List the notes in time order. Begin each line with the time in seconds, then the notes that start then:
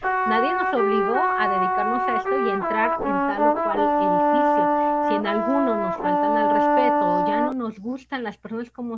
0.03 F#4
0.76 G4
1.14 F#4
2.25 G4
2.61 E4
3.02 C#4
3.36 D4
3.55 E4
3.76 D4
5.23 E4
6.02 D4